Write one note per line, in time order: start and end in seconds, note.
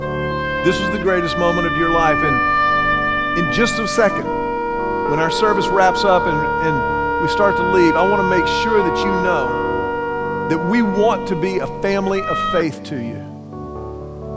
0.00 1.05 C5
1.05 4.21 D5
4.23 12.13 A#4
12.14 12.62 D#5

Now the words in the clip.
this was the greatest moment of your life. And in just a second, when our service wraps up and, and we start to leave, I want to make sure that you know that we want to be a family of faith to you.